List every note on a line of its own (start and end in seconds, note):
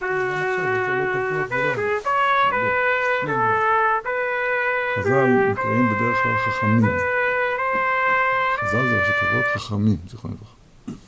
0.01 1.50 F#4
1.50 1.75 B4
1.76 2.02 G#4
2.04 2.51 C#5
2.51 3.27 B4
3.27 4.03 A4
4.05 5.04 B4
5.04 5.55 G4
5.56 6.82 C5
6.82 7.57 B4
7.57 8.57 C5
8.57 9.58 D5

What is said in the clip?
גם עכשיו, אוכל לא תפוח ולא אגס. מודה. שניהם ביחד. חז"ל נקראים בדרך כלל חכמים. חז"ל זה ראשי תיבות, חכמים, זיכרונו לברכה.